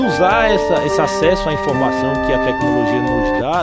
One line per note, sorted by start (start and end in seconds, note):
0.00 0.45 A#3
0.00 0.87 D4
0.00 1.71 D5
0.00 0.44 G5
0.44 0.86 A3
0.44 1.72 A#5
0.86 1.71 G3
0.86 2.58 G4
1.71 2.57 C4
1.71 2.58 D#5
1.71 3.42 A5
2.58 3.42 D4
2.58 3.42 F#4
2.58 3.01 D5
3.02 3.42 C5